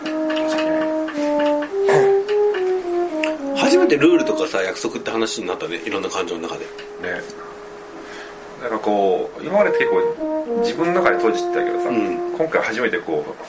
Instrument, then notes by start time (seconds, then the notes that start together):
horn
0.00 D#4
1.12 D4
1.69 G4
2.25 G#4
2.53 F#4
2.82 F4
3.09 D#4
3.37 C#4
3.96 D#4
4.49 G#4
9.59 A#4
10.17 D#4
10.46 A#3
10.73 F4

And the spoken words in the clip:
申し訳ない初めてルールとかさ約束って話になったねいろんな感情の中で。ね。なんかこう今までって結構自分の中で閉じてたけどさ、うん。今回初めてこ